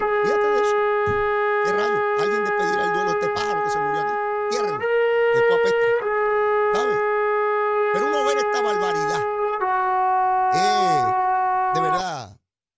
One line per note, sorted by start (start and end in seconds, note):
0.00 4.80 G#4
4.80 6.00 A#4
6.01 9.60 G#4
9.60 12.00 F#4